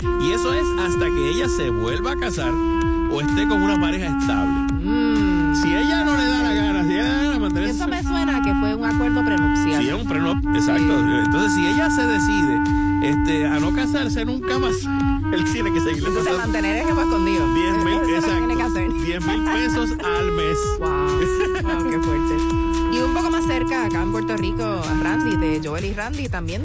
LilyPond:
\new Staff \with { instrumentName = "clarinet" } { \time 4/4 \tempo 4 = 75 f'2. e'4 | d'4 cis'4 d'2~ | d'2 cis'4 d'4~ | d'8 cis'8 d'2.~ |
d'2 fis'8 cis'8 dis'8 e'8 | fis'8 dis'8 e'2. | dis'4 gis'4 fis'4 e'4~ | e'2. dis'4 | }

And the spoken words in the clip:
Y eso es hasta que ella se vuelva a casar o esté con una pareja estable. Si ella no le da la gana, si ella le da la gana de mantenerse. Eso me suena a que fue un acuerdo prenupcial. Si es un prenup, exacto. Sí. Entonces, si ella se decide este, a no casarse nunca más, él tiene que seguirle Entonces, pasando mantener el jevo escondido. 10 mil, Eso es lo que exacto. tiene que hacer. 10 mil pesos al mes. Wow, wow, qué fuerte. Y un poco más cerca, acá en Puerto Rico, Randy, de Joel y Randy, también